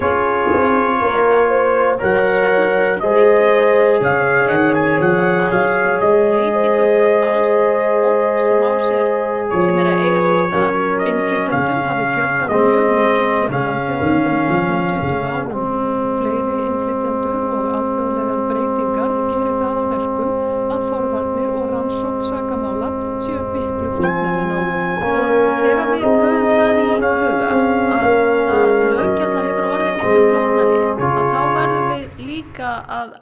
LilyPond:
<<
  \new Staff \with { instrumentName = "trumpet" } { \time 4/4 \tempo 4 = 60 cis''2 fis''4 dis''4 | f''8 fis''16 gis''16 fis''8 f''8 dis''2~ | dis''4. cis''4. dis''8 f''8~ | f''8 dis''4 f''2 dis''8~ |
dis''1~ | dis''1 | gis''2 dis''4 f''4~ | f''4 dis''2 cis''4 | }
  \new Staff \with { instrumentName = "horn" } { \time 4/4 gis'4 ais'8 c''8 cis''4 c''4 | cis''2~ cis''8 c''4.~ | c''4. cis''8 b'8 ais'4 gis'8~ | gis'1~ |
gis'1~ | gis'1~ | gis'4 ais'4 gis'2 | ais'2 gis'2 | }
  \new Staff \with { instrumentName = "trombone" } { \time 4/4 f'2 ais'4 gis'4~ | gis'1~ | gis'2~ gis'8 cis'4.~ | cis'8 c'4 cis'2 c'8~ |
c'1~ | c'1~ | c'4 cis'4 dis'4 cis'4~ | cis'2 c'4 f'4 | }
  \new Staff \with { instrumentName = "tuba" } { \time 4/4 cis'8 c'8 ais4 fis4 gis4 | cis8 dis8 f8 fis8 gis2~ | gis4. f4 fis4 cis8~ | cis8 gis4 cis8 dis8 f8 cis8 gis8~ |
gis1~ | gis1 | f4 ais4 c'4 cis'8 c'8 | ais8 gis8 fis4 gis4 cis4 | }
>>